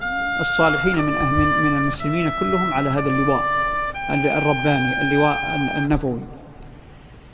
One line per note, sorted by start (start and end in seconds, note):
0.00 0.97 F5
0.97 1.95 D5
1.99 2.96 E5
2.96 3.93 D5
3.93 5.87 G5